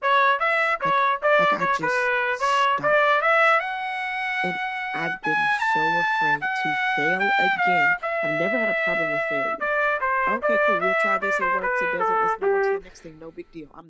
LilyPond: \new Staff \with { instrumentName = "trumpet" } { \time 4/4 \tempo 4 = 150 cis''4 e''4 cis''4 d''4 | cis''8 b'4. cis''4 d''4 | e''4 fis''2.~ | fis''4 gis''4 a''2 |
fis''2 g''4 f''4 | e''1 | d''4 c''4 d''4 e''4 | d''8 c''8 b'4 a'4 g'4 | }